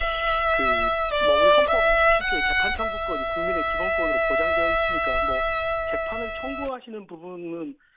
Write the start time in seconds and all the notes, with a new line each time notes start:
0.00 E5
1.11 D5
1.67 E5
2.20 F#5
2.78 E5